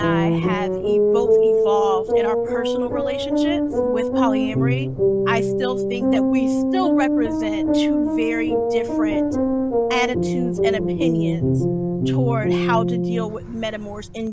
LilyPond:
\new Staff \with { instrumentName = "tuba" } { \time 4/4 \tempo 4 = 145 e4 fis4 gis4 a4~ | a4 ais4 b4 cis'4 | d'4 b4 c'4 c4 | g2~ g8 c'4.~ |
c'8 d'4 dis'4 d'4 dis'8~ | dis'8 ais4 dis'8 d'8 c'4 ais8~ | ais8 f4 g8 f8 e4 c8 | f4 c4 f2 | }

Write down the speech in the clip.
I have e- both evolved in our personal relationships with polyamory, I still think that we still represent two very different attitudes and opinions toward how to deal with metamors in